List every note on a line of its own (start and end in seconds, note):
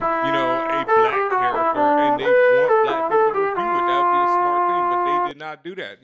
0.00 0.87 E4
0.87 1.09 A4
1.12 1.30 G4
1.30 1.53 F#4
1.55 1.75 E4
1.75 2.19 D4
2.24 2.68 B4
2.68 2.89 A4
2.89 3.10 E4
3.10 3.32 A4
3.33 3.56 G4
3.56 5.31 F4